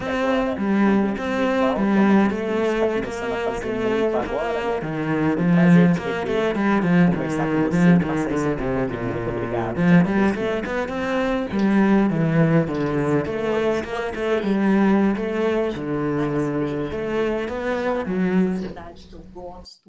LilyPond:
\new Staff \with { instrumentName = "cello" } { \time 4/4 \tempo 4 = 103 c'4 g4 c'4 g4 | a4~ a16 ais4 a4 ais8.~ | ais16 dis4 f4 ais8 a8 g8 f16~ | f16 dis4 f8 dis8 d8 c8 ais,8.~ |
ais,8. f8 g8 a8 b8 c'4 g16~ | g8. e4 d4 a4 ais16~ | ais16 a8 g4~ g16 a4 d4~ | d4 a4 b4 fis4 | }